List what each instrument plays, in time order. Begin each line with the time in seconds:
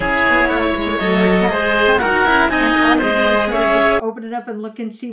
0.00 cello C#4 E4, oboe G#4, clarinet C#5
0.27 cello B3
0.48 cello A3, oboe C#5
0.75 cello G#3
0.98 cello F#3 A4, clarinet D#5
1.49 cello G#3 G#4, oboe C5
1.97 cello D#4 F#4, oboe A#4, clarinet F#5
2.25 cello C#4 E4
2.48 cello C4 D#4, oboe D#5, clarinet G#5
2.76 cello A#3
2.98 cello G#3 G#4, oboe C5, clarinet D#5
3.50 cello C#4, oboe C#5, clarinet E5